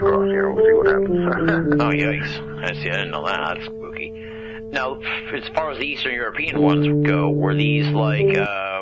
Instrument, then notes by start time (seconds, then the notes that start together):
tuba
0.00 G3
0.55 A3
0.81 G3
1.08 F3
1.38 E3
1.63 D3
2.17 A3
6.53 D3
8.17 G3